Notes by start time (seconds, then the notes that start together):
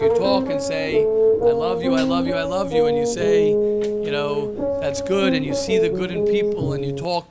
0.00 A#3
0.23 C4
0.45 C#4
0.92 A3
1.40 A#3
1.82 C4
2.25 C#4
2.71 A#3
3.19 G#3
4.57 C#4
5.21 C4
5.48 C#4
5.68 A3
5.90 F#3
6.13 G#3
6.60 C#3